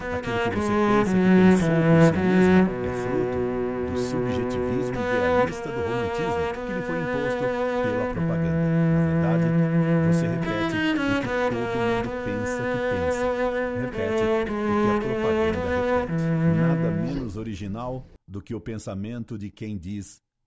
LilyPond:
\new Staff \with { instrumentName = "cello" } { \time 4/4 \tempo 4 = 112 b8 ais8 gis4 fis4 e4 | fis4 b,2.~ | b,4~ b,16 b4 ais4.~ ais16~ | ais16 b2. e8.~ |
e2.~ e8 e'8 | dis'8 cis'8 b8 ais4 b4.~ | b2 a4 gis4 | a4 b4 e2 | }